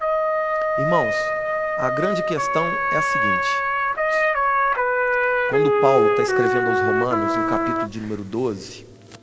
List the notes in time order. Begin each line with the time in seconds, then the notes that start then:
0.00 D#5
2.36 C#5
3.97 D#5
4.35 C#5
4.76 B4
5.53 G#4
6.28 F#4
7.11 E4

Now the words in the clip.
Irmãos, a grande questão é a seguinte: quando Paulo está escrevendo aos Romanos, no capítulo de número 12,